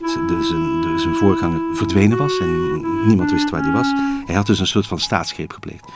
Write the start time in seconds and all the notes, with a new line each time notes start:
0.00 E4
2.08 F#4
2.79 E4
3.16 D4
3.52 C#4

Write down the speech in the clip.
de, zijn, de, zijn voorganger verdwenen was en niemand wist waar die was. Hij had dus een soort van staatsgreep gepleegd.